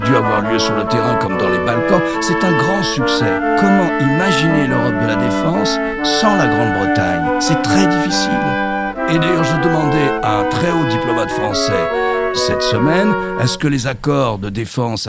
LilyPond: <<
  \new Staff \with { instrumentName = "flute" } { \time 4/4 \tempo 4 = 141 b'4 e'4 a'4 d''4~ | d''4 cis''2 d''8 e''8 | f''4 e''2 d''8 e''8~ | e''2 fis''2~ |
fis''2. g''4~ | g''4 e''8 dis''8 e''8 fis''4.~ | fis''4 gis''2 e''4 | fis''8 e''8 dis''4 cis''2 | }
  \new Staff \with { instrumentName = "oboe" } { \time 4/4 e'8 d'8 cis'4 e'4 a'4 | gis'4 a'2 f'8 g'8 | a'1 | b'4 a'2.~ |
a'4 b'4 a'4 b'4~ | b'4 g'8 fis'8 g'4 c''4 | b'2. cis''4~ | cis''4. b'8 ais'2 | }
  \new Staff \with { instrumentName = "clarinet" } { \time 4/4 cis'8 b8 a2 fis'4 | e'2. d'4~ | d'2 cis'4 d'4~ | d'4 cis'4 d'2~ |
d'1~ | d'4 e'2. | dis'4 e'4. fis'8 gis'4 | fis'1 | }
  \new Staff \with { instrumentName = "bassoon" } { \time 4/4 gis4 a4 cis4 b,4 | e4 a2 ais4 | a8 g8 a4. g8 fis4 | g4 a4 d2 |
d'4 b8 c'8 d'4 g4~ | g4 c'4. b8 a4 | b4 e4 e'8 dis'8 cis'8 b8 | ais4 b4 fis2 | }
>>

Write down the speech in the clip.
dû avoir lieu sur le terrain comme dans les Balkans, c'est un grand succès. Comment imaginer l'Europe de la défense sans la Grande-Bretagne? C'est très difficile. Et d'ailleurs, je demandais à un très haut diplomate français cette semaine, est-ce que les accords de défense